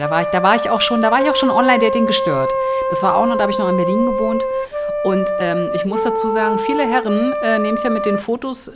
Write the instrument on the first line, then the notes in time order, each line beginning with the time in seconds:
saxophone
0.00 D5
1.14 C5
4.70 D5
5.87 A4
7.04 D5